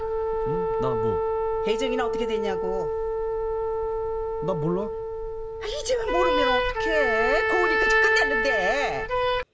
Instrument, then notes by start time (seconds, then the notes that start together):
oboe
0.00 A4
6.06 B4
6.74 A4
9.09 B4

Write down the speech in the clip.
응? 나 뭐? 혜정이는 어떻게 됐냐고. 나 몰라. 아, 이제만 모르면 어떡해. 고은이까지 끝냈는데.